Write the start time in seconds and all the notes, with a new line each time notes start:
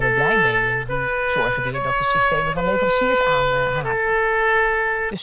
0.00 A4
0.88 B4
1.73 C#5
2.56 B4
3.84 A4